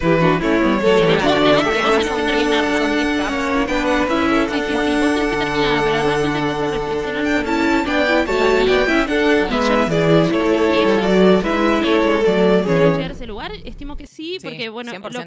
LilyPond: <<
  \new Staff \with { instrumentName = "violin" } { \time 4/4 \tempo 4 = 147 b'4 cis''2 d''4 | e''4 fis''2.~ | fis''4 g''8 fis''8 e''4 fis''4~ | fis''1~ |
fis''4.~ fis''16 g''8 a''4 g''8.~ | g''16 a''4 g''4 fis''4 e''8.~ | e''16 d''4 cis''4.~ cis''16 d''4 | e''4 cis''4 d''4 cis''4 | }
  \new Staff \with { instrumentName = "violin" } { \time 4/4 g'8 fis'8 e'4 a'8 g'8 fis'4 | a'1 | cis''4 b'4. a'4.~ | a'1~ |
a'2.~ a'16 d''8.~ | d''16 cis''4 d''8 e''8 a'4 b'8.~ | b'16 gis'4 a'2~ a'8. | b'4 a'2 gis'4 | }
  \new Staff \with { instrumentName = "viola" } { \time 4/4 e'8 d'8 cis'8 b8 a4 d'4~ | d'16 ais'16 cis'8 d'2. | cis'4 d'4 e'4 d'4~ | d'1~ |
d'2~ d'16 e'4 d'8 e'16~ | e'16 fis'4. e'8 d'4 b8.~ | b16 e'2~ e'8. fis'4 | e'2 a4 cis'4 | }
  \new Staff \with { instrumentName = "cello" } { \time 4/4 e4 a8 g8 fis8 e8 d4 | a4 d'2. | ais4 b4 cis'4 d'4~ | d'4 d2.~ |
d4~ d16 d'4 cis'4 b8.~ | b16 a4 b8 cis'8 d'4 gis8.~ | gis16 e4 a4~ a16 g8 fis4 | gis4 a8 gis8 fis4 e4 | }
>>